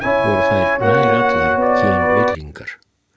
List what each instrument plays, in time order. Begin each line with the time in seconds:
0.00 tuba C#4, trombone E4, horn C#5, trumpet G#5
0.79 tuba A#3, trombone F#4, trumpet F#5
1.56 tuba B3, trumpet D5
1.99 horn B4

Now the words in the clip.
voru þær nær allar kyn villingar.